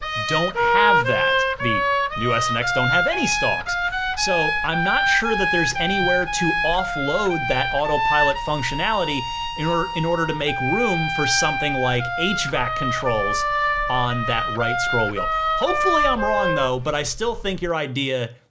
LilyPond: \new Staff \with { instrumentName = "oboe" } { \time 4/4 \tempo 4 = 115 dis''4 ais'4 c''4 cis''4 | dis''4 f''4 gis''4 f''8 fis''8 | gis''4 g''4 gis''4 g''4 | gis''4 f''4 g''4 a''4 |
ais''1 | g''2. f''4 | dis''4 d''2 dis''4 | f''4 dis''4 d''4 c''4 | }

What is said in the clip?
don't have that. The new S and X don't have any stalks. So I'm not sure that there's anywhere to offload that autopilot functionality in order, in order to make room for something like HVAC controls on that right scroll wheel. Hopefully, I'm wrong though, but I still think your idea